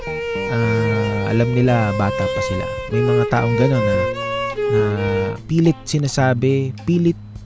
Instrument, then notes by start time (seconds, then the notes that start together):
violin
0.00 A#4
1.66 C5
2.90 G#4
3.34 A#4
3.72 C5
4.13 C#5
4.55 G#4
4.96 A#4